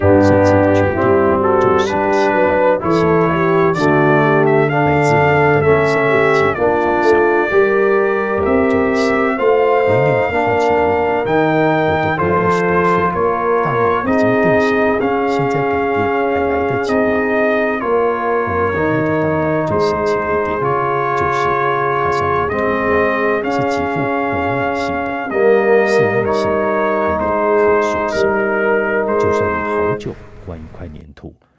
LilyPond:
<<
  \new Staff \with { instrumentName = "trumpet" } { \time 4/4 \tempo 4 = 64 g'4. a'8 b'4 cis''4 | d''8. e''16 f''4 e''4 d''4~ | d''4 e''4 f''2 | g''4 c''4 cis''4 dis''4 |
f''2 dis''4 cis''4~ | cis''4 c''4 cis''2 | dis''4 f''2 dis''4 | cis''4 c''4 ais'4 c''4 | }
  \new Staff \with { instrumentName = "horn" } { \time 4/4 d'4 e'8 fis'8 g'8 b'8 a'8 g'8 | fis'8 g'8 a'4. g'8 f'4 | ais'2 c''4 ais'4~ | ais'4 a'4 ais'4 gis'4~ |
gis'2. ais'4~ | ais'4 gis'2.~ | gis'2. ais'4~ | ais'4 gis'4 ais'4. gis'8 | }
  \new Staff \with { instrumentName = "trombone" } { \time 4/4 b4 c'4 d'4 e'4 | a4 d'4 cis'4 d'4 | g'2 f'8 dis'8 d'4 | dis'4 f'2 dis'4 |
cis'2 dis'4 f'4 | dis'2 f'2 | c'4 cis'2 ais4 | dis'1 | }
  \new Staff \with { instrumentName = "tuba" } { \time 4/4 g,4 g4. fis8 e4 | d2 a4 ais8 a8 | g4 c'4 a4 ais4 | dis4 f4 ais4 c'4 |
cis'2 c'4 ais4 | dis4 gis4 cis2 | gis4 cis'2 g4~ | g4 gis4 g4 gis4 | }
>>